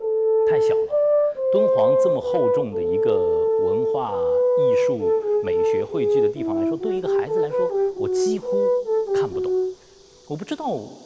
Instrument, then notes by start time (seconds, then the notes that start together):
horn
0.00 A4
0.89 D5
1.35 C5
2.21 B4
2.71 A4
4.08 B4
4.99 A4
5.21 G#4
5.42 A4
5.88 G#4
6.35 E4
6.79 F#4
7.03 G4
7.27 A4
7.49 B4
7.69 G4
7.95 F#4
8.42 B4
8.85 A4
9.06 G4
9.31 F#4